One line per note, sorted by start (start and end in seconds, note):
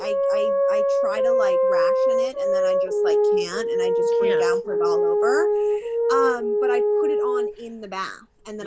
0.00 1.14 C#5
1.14 2.31 C5
2.33 2.87 C#5
2.87 3.45 G#4
3.52 4.64 A#4
4.64 5.81 G#4
5.81 6.37 A#4
6.37 7.54 G#4